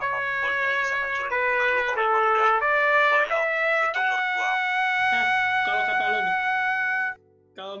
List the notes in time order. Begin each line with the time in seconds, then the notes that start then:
0.00 C#5
1.30 B4
1.96 A4
2.61 D5
3.29 E5
3.94 F#5